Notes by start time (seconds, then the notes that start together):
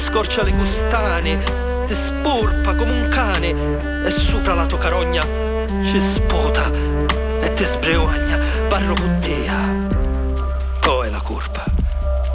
0.00 D4
0.26 B3
0.48 G3
0.71 A3
0.95 B3
1.22 G3
1.42 B3
1.90 C#4
2.39 D4
3.33 D3
3.81 D4
4.24 C#4
4.73 B3
5.21 A3
5.68 G3
6.15 A3
6.65 D3
7.11 A3
7.60 B3
7.82 C#4
8.05 D4
8.51 A3
8.74 G3
8.98 F3
9.27 D3
9.46 G3
9.94 C3